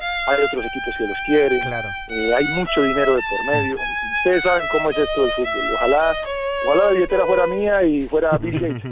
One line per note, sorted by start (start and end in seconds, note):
0.00 0.56 F5
0.57 2.08 G5
2.08 2.64 F#5
2.66 3.17 E5
3.17 3.72 A5
3.77 4.32 G#5
4.32 4.59 F#5
4.59 4.87 E5
4.91 5.43 D#5
5.43 5.99 E5
6.00 6.25 D#5
6.25 7.08 C#5
7.09 7.64 B4